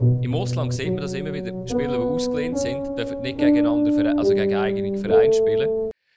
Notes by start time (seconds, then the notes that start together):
0.00 B2
0.84 F#3
1.69 B3
2.52 C#4
3.38 D4
4.21 G3
5.07 A3